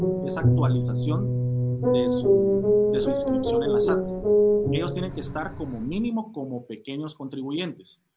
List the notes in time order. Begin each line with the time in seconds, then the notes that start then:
0.00 F#3
0.42 B2
1.82 B3
2.23 G3
2.61 G#3
3.05 C#4
3.24 C4
3.45 A#3
3.64 G#3
3.85 F#3
4.23 G#3
4.65 C#3